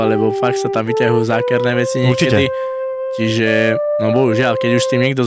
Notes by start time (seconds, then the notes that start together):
0.00 G4
0.85 A4
1.29 B4
1.72 C5
3.44 D5
4.26 C5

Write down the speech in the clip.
alebo fakt sa tam vyťahujú zákerné veci niekedy. Čiže, no bohužiaľ, keď už s tým niekto